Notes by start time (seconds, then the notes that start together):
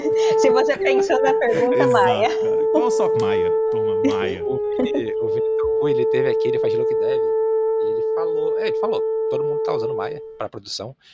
0.00 A4
0.76 G4
1.07 A4
1.46 B4
2.19 A4
4.36 G#4
5.04 A4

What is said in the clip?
Se você pensou na pergunta, Exato, Maia. cara. Qual só Maia? Toma, Maia. O o Vini Toku, ele teve aqui, ele faz Look Dev, e ele falou, é, ele falou, todo mundo tá usando Maia para produção,